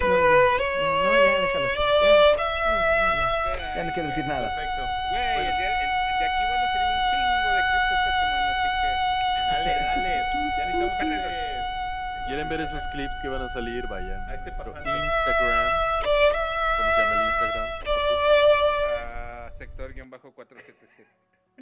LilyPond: \new Staff \with { instrumentName = "violin" } { \time 4/4 \tempo 4 = 101 b'4 cis''2 d''4 | e''2 fis''2~ | fis''1~ | fis''1~ |
fis''1~ | fis''1~ | fis''4 e''2 d''8 e''8~ | e''2 d''2 | }